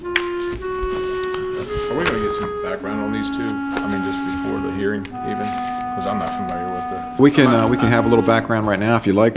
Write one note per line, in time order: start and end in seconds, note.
0.00 0.57 F4
0.58 1.65 F#4
1.65 2.78 G#4
2.79 5.06 C#4
5.09 7.34 B3
7.34 8.47 C#4